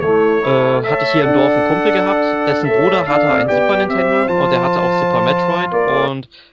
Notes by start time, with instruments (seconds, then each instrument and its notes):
0.00 tuba A3, trombone A3, horn E4, trumpet C#5
0.41 trombone E4, horn A4
0.83 trombone A4, horn C#5, trumpet E5
1.22 tuba D4, horn D5, trumpet F#5
2.63 tuba A3, horn C#5, trumpet E5
3.05 tuba D4, horn D5, trumpet F5
3.27 tuba C4
3.46 tuba B3, trombone G4, trumpet G5
3.88 tuba C4, horn C5, trumpet E5
4.27 tuba F3, trombone F4, trumpet A5
5.70 tuba A#3, horn A#4, trumpet D5
5.92 horn A4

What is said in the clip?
äh, hatte ich hier im Dorf einen Kumpel gehabt, dessen Bruder hatte ein Super Nintendo und er hatte auch Super Metroid und